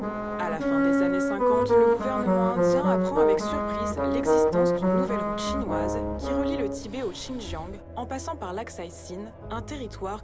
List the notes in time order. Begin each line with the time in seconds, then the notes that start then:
0.00 G#3
0.58 C#4
1.37 B3
1.67 A#3
1.99 G#3
2.25 F#3
2.55 F3
2.82 F#3
3.14 D#3
3.38 G#3
3.95 C#3
4.24 D#3
4.51 F3
4.80 F#3
5.07 G#3
5.66 G#2
6.21 C#3